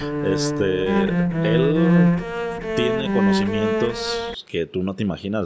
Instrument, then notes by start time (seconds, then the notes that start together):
cello
0.00 D3
0.85 G3
1.09 F3
1.32 E3
1.75 F3
2.18 A#3
2.61 A3
3.04 G3
3.46 A3
3.90 A#3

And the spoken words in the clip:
Este, él tiene conocimientos que tú no te imaginas.